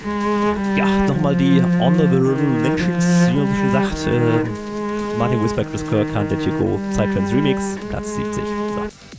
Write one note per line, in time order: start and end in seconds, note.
0.03 0.56 G#3
0.56 1.12 G3
1.13 2.24 F3
2.25 2.79 D#3
2.79 3.33 F3
3.33 3.89 G3
3.89 4.45 D#3
4.47 5.58 G#3
5.59 6.65 D#3
6.65 7.76 G3
7.79 8.89 G#3